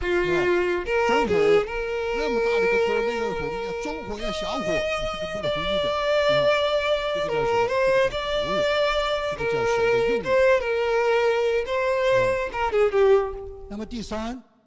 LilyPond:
\new Staff \with { instrumentName = "violin" } { \time 4/4 \tempo 4 = 144 f'2 ais'4 gis'4 | ais'1~ | ais'2 dis''2~ | dis''4 d''2.~ |
d''4. ais'4 c''4 d''8~ | d''2~ d''8 ais'4.~ | ais'8 c''4 ais'2~ ais'8 | c''2 ais'8 gis'8 g'4 | }